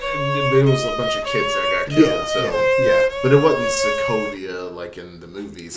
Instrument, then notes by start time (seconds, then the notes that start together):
violin
0.00 C#5
0.66 D#5
1.24 C#5
1.91 D#5
2.50 C5
3.09 C#5